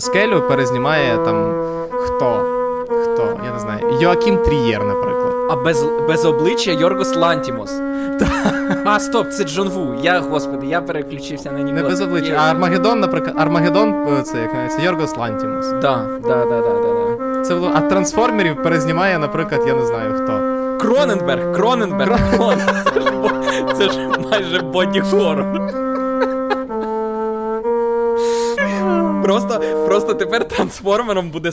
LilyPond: \new Staff \with { instrumentName = "bassoon" } { \time 4/4 \tempo 4 = 63 b4 e4 b4 ais8 gis8 | ais4 b4 ais4 c'4 | cis'2 cis2 | cis'4 c'4 d'4 dis'4 |
c'4 ais4 c'8 d'8 dis'8 c'8 | gis8 ais8 c'4 f4 g4 | c2 g4 c'4 | a4 ais4 g4 dis4 | }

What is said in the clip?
Скелю перезнімає там хто? Хто? Я не знаю. Йоакім Трієр, наприклад. А без без обличчя Йоргос Лантімос. А, стоп, це Джон Ву. Я, господи, я переключився на Нікола. Не без обличчя. А Армагеддон, наприклад, Армагеддон, е, це як це Йоргос Лантімос. Да, да, да, да, да, да. Це було. А трансформерів перезнімає, наприклад, я не знаю хто. Кроненберг, Кроненберг. Крон... Це ж це ж майже боді-хоррор. Просто просто тепер трансформером буде